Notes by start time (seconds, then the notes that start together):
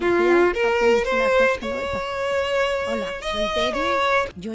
0.00 F4
0.54 A#4
1.04 C5
1.61 C#5
3.21 D#5
3.73 C#5